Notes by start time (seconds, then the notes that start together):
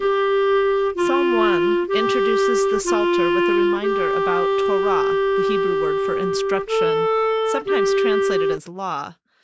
0.00 G4
0.95 F4
1.87 G4
2.84 F4
3.80 G4
6.67 A4
7.65 G4